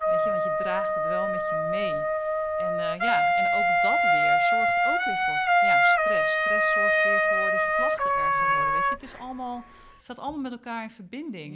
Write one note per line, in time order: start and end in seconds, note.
0.00 2.99 D#5
2.99 4.99 F5
4.99 5.48 F#5
5.48 5.97 F5
5.97 7.97 D#5
7.99 8.99 C#5